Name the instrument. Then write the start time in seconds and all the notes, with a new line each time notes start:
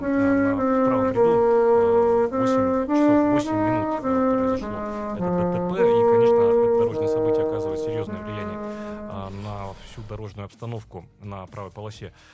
bassoon
0.00 C#4
0.56 C4
1.14 A#3
2.30 C4
2.86 D4
3.44 D#4
4.02 C4
4.59 G#3
5.18 F3
5.75 A#3
6.90 D#3
8.06 G#3